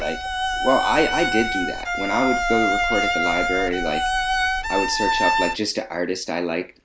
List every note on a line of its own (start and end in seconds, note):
0.00 1.85 F#5
1.85 3.69 F5
3.72 4.63 F#5
4.63 5.55 A5